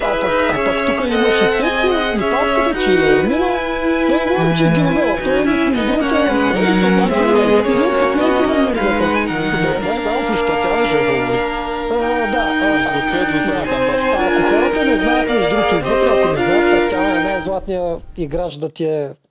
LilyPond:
<<
  \new Staff \with { instrumentName = "violin" } { \time 4/4 \tempo 4 = 110 e''2 fis''4 gis''8 fis''8 | e''4 fis''4 gis''2~ | gis''2. fis''4~ | fis''4 e''8 dis''8 cis''4 dis''4 |
f''8 fis''16 gis''16 fis''4 f''2~ | f''2 g''2~ | g''4 gis''2 g''4 | f''4 dis''4 f''4 g''4 | }
  \new Staff \with { instrumentName = "violin" } { \time 4/4 b'4 cis''4 dis''8. e''16 dis''4 | cis''4 b'2.~ | b'2 e''8 dis''8 cis''8 b'8 | ais'4 gis'4. fis'4. |
b'4 ais'2.~ | ais'1~ | ais'4 c''4 ais'4. dis''8 | d''4 c''4 ais'2 | }
  \new Staff \with { instrumentName = "viola" } { \time 4/4 gis'2 a'4 gis'4~ | gis'4 fis'4 e'2~ | e'4. fis'8 e'8 dis'8 cis'4 | dis'8 cis'8 b4 cis'2 |
dis'2 d'2~ | d'2 dis'2~ | dis'2 f'4 dis'8 ais'8~ | ais'8 gis'8 g'4 f'4 dis'4 | }
  \new Staff \with { instrumentName = "cello" } { \time 4/4 e'8 dis'8 cis'4 c'2 | cis'4 dis'4 e'2 | e4 e'8 dis'8 cis'8 b8 ais8 gis8 | fis4 gis4 ais4 b8 ais8 |
gis4 dis4 ais2~ | ais2 dis'2 | d'4 c'4 d'4 dis'4 | ais4 c'4 d'4 dis'4 | }
>>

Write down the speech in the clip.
а пък, а пък тук имаш и Цецо, и Павката, че и Ермина. Да и говорим, че и Гиловела. Той Едис, между другото, е Бе, и са един, от- един от последните на виргата. Да. Май само срещу Татяна ще е фаворит. А, да. А, За светло са да. на кантар. А ако хората не знаят, между другото и вътре, ако не знаят, Татяна е най-златният играч да ти е